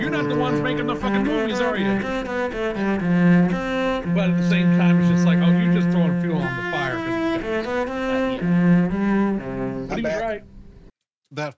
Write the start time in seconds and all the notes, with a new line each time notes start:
0.00 D3
1.00 G3
1.27 A3
1.50 B3
1.76 G3
2.02 C4
2.26 B3
2.52 A3
2.75 G3
3.00 F3
3.52 C4
4.04 F3
6.42 F4
6.90 E4
7.42 A3
7.64 B3
7.87 C4
8.41 F3
8.89 G3
9.38 C3